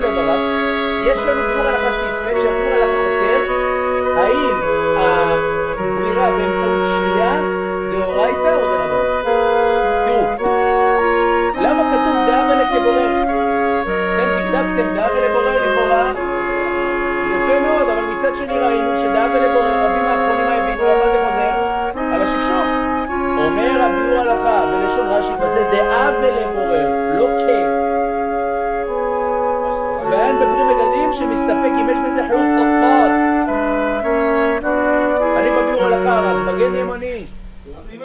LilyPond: <<
  \new Staff \with { instrumentName = "flute" } { \time 4/4 \tempo 4 = 52 e''2. dis''4 | cis''2. dis''4 | f''4 fis''8 ais''8 gis''8 fis''8 f''4 | dis''2 cis''2 |
f''2 fis''4 gis''4~ | gis''4 fis''2 f''4~ | f''4 gis''4 a''4 gis''4 | fis''4 e''4 d''4 cis''4 | }
  \new Staff \with { instrumentName = "oboe" } { \time 4/4 cis''4 b'4 cis''4. b'8~ | b'4 ais'2 b'4~ | b'4 cis''4 dis''4. cis''8~ | cis''4 c''4 gis'2 |
cis''2. dis''4 | cis''8 c''8 ais'4 c''4 cis''4~ | cis''1 | a'4 b'8 cis''8 fis'8 gis'8 ais'4 | }
  \new Staff \with { instrumentName = "clarinet" } { \time 4/4 gis'2 fis'2 | gis'4 fis'2. | gis'4 fis'8 f'8 dis'4 f'8 gis'8 | ais'8 dis'8 gis'8 fis'8 f'2 |
gis'2 ais'4 dis'4 | f'4 fis'4 gis'2~ | gis'2 fis'4 e'4 | d'4. cis'8 d'8 e'8 fis'4 | }
  \new Staff \with { instrumentName = "bassoon" } { \time 4/4 cis'4 gis4 ais4 b4 | e4 fis2 b4 | ais8 gis8 ais4 c'4 cis'4 | fis4 gis4 cis2 |
cis'4 c'4 ais4 c'4 | cis'4 dis'4 gis4 cis'4~ | cis'4 b4 a8 b8 cis'4 | d'4 gis8 ais8 b4 fis4 | }
>>